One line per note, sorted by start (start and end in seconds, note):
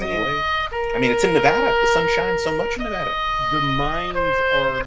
0.00 0.69 D#5
0.71 2.78 A#4
2.78 4.14 D#5
4.14 4.83 C5